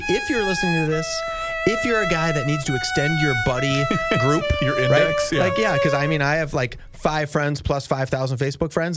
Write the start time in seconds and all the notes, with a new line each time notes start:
0.00 G#5
0.91 E5
2.65 F#5
3.56 E5
4.40 D5
5.33 C#5